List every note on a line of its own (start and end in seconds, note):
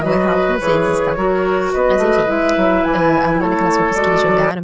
0.00 0.59 F#3
0.00 0.58 F#4
0.00 1.16 B4
0.00 0.56 D#5
0.60 1.16 E3
0.60 1.17 G#4
0.60 1.72 C#5
1.16 1.72 F#3
1.16 2.25 F#4
1.16 1.73 A#4
1.73 1.98 B3
1.73 3.40 B4
1.73 2.29 D#5
1.98 2.26 A3
2.25 2.56 G#3
2.25 3.93 E4
2.25 2.84 E5
2.56 2.84 F#3
2.84 3.41 E3
2.84 3.40 G#5
3.40 3.95 A3
3.40 4.51 A4
3.40 3.95 C#5
3.94 4.23 G#3
3.94 4.50 F#4
3.94 4.51 D5
4.27 4.51 F#3